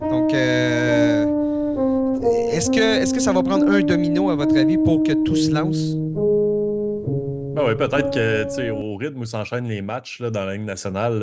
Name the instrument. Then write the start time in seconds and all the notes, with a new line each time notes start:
tuba
0.00 D#4
0.88 D4
1.76 C4
2.22 A#3
2.64 C4
3.52 D4
4.39 D#4
5.27 D#3
6.15 G#3
7.06 C#3
7.95 C#4